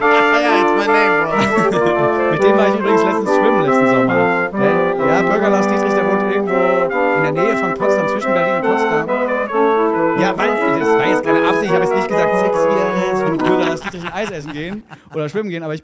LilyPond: <<
  \new Staff \with { instrumentName = "trumpet" } { \time 4/4 \tempo 4 = 139 f''4 d''4 f''4 e''4 | d''2~ d''8 c''4 d''8~ | d''8 e''4 f''4 d''4 e''8~ | e''8 d''2~ d''8 e''4 |
f''4 e''4 d''4 e''4 | fis''4 e''8 d''8 cis''4 b'4 | e''4 fis''4 gis''4 fis''8 e''8 | dis''4 cis''2 b'4 | }
  \new Staff \with { instrumentName = "saxophone" } { \time 4/4 d''4 a'4 d''4. cis''8 | d''4 c''8 b'4 a'4 g'8~ | g'4. a'4 g'4.~ | g'1~ |
g'1 | a'4 b'4 a'2 | gis'4 a'4 gis'4 cis''8 ais'8 | b'2~ b'8 ais'8 fis'4 | }
  \new Staff \with { instrumentName = "saxophone" } { \time 4/4 a'4 f'4 a'4 ais'8 a'16 g'16 | f'4. g'4 e'4 d'8~ | d'8 c'2 b4 c'8~ | c'8 b2~ b8 c'4 |
d'4 c'4 g4 c'4~ | c'4 b4 cis'8 e'4. | b8 e'4 dis'8 e'4 fis'4 | gis'2 fis'8. e'16 dis'4 | }
  \new Staff \with { instrumentName = "bassoon" } { \time 4/4 d'2. g8 a8 | ais8 a4 g4 a4 b8~ | b8 c'4 f4 g8 f8 e8 | f8 g2~ g8 c'4 |
b4 c'4 b4 c'4 | a4 gis4 a4 e8 fis8 | gis8 cis'8 a8 b8 e4 ais4 | gis8 fis8 e4 fis4 b,4 | }
>>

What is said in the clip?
ja, it's my name, bro. Mit dem war ich übrigens letztens schwimmen, letzten Sommer. Der, ja, Bürger Lars Dietrich, der wohnt irgendwo in der Nähe von Potsdam, zwischen Berlin und Potsdam. Ja, weil, äh, das war jetzt keine Absicht, ich habe jetzt nicht gesagt, sexy als ich will mit Bürger Lars Dietrich ein Eis essen gehen oder schwimmen gehen, aber ich